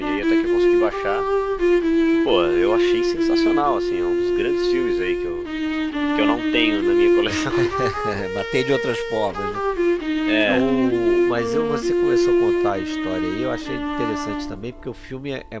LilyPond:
\new Staff \with { instrumentName = "viola" } { \time 4/4 \tempo 4 = 132 d'8 e'8 f'4 g'4. f'8 | e'4 f'2 e'4 | f'1 | dis'4 d'4 dis'4 f'4 |
dis'8 f'8 g'8 gis'8 ais'2~ | ais'8 gis'8 g'8 f'8 dis'4 c'4 | f'4 ais4 f'2 | dis'2 d'2 | }